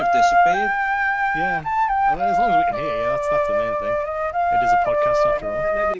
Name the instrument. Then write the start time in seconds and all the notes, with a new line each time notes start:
flute
0.00 F5
0.53 G5
1.64 A5
1.88 G5
2.18 F5
2.72 D5
4.05 D#5
4.32 F5
4.85 D5
5.41 D#5